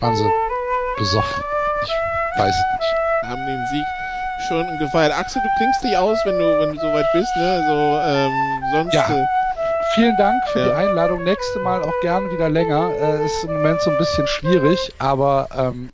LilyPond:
\new Staff \with { instrumentName = "flute" } { \time 4/4 \tempo 4 = 129 a'4 b'4 cis''4 d''4 | e''4 fis''4 e''4 fis''4~ | fis''2.~ fis''8 g''8~ | g''8 fis''8 e''8 d''4 e''4 fis''8~ |
fis''4. a''4 g''8 e''8 fis''8~ | fis''8 e''4 fis''4 d''4. | cis''8 b'2~ b'8 a'4~ | a'4 d''2 c''4 | }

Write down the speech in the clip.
waren sie besoffen. Ich weiß es nicht. Haben den Sieg schon gefeiert. Axel, du klingst dich aus, wenn du wenn du soweit bist. Ne? Also ähm, sonst. Ja. Äh, Vielen Dank für ja. die Einladung. Nächste Mal auch gerne wieder länger. Äh, ist im Moment so ein bisschen schwierig, aber ähm,